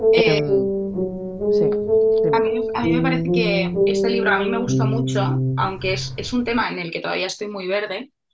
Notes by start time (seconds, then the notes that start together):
0.00 A3
0.47 G3
0.95 F#3
1.39 G#3
1.86 A3
2.82 E3
3.26 F3
3.74 G3
4.66 C3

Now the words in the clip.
Eh, Em, sí, a mí, a mí me parece que este libro a mí me gustó mucho, aunque es, es un tema en el que todavía estoy muy verde,